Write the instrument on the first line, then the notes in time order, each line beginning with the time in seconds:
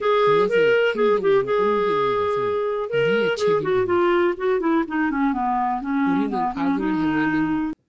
clarinet
0.00 G#4
0.49 A#4
0.95 G#4
1.21 G4
1.44 G#4
2.89 A#4
3.37 G#4
3.62 F#4
3.86 F4
4.37 F#4
4.60 E4
4.87 D#4
5.10 C#4
5.33 B3
5.81 C#4
6.29 B3
6.54 C#4
6.78 D#4